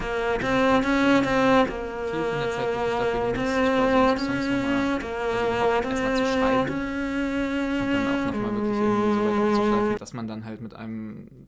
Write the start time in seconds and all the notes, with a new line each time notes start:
0.00 A#3
0.42 C4
0.83 C#4
1.23 C4
1.68 A#3
3.35 C4
4.17 C#4
5.01 A#3
5.83 C4
6.67 C#4
8.33 G#3